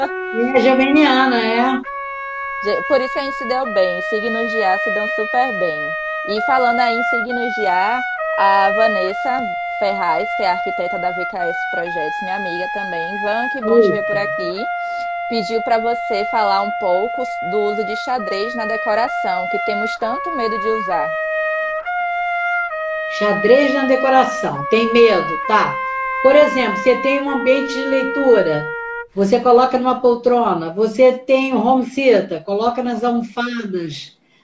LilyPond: \new Staff \with { instrumentName = "trumpet" } { \time 4/4 \tempo 4 = 66 fis'2 cis''2 | dis''2. f''4 | fis''4 dis''4 f''2~ | f''8 fis''8 gis''2 dis''4 |
f''1 | dis''4 f''4 cis''4 dis''4 | f''4 dis''2 cis''4 | c''2 ais'2 | }